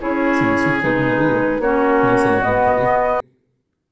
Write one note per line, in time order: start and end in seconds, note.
0.00 0.83 C#4
0.00 0.80 E4
0.00 1.61 G#4
0.00 0.81 C#5
0.80 1.59 G#3
0.80 1.61 D#4
0.80 1.61 B4
1.59 2.40 A#3
1.59 2.41 C#4
1.59 3.20 F#4
1.59 2.42 C#5
2.41 3.20 B3
2.41 3.20 D#5